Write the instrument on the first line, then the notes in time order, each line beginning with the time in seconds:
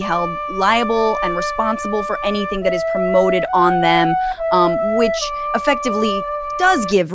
flute
0.00 D5
2.60 E5
3.46 F#5
4.37 E5
5.20 D5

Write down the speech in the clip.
held liable and responsible for anything that is promoted on them um, which effectively does give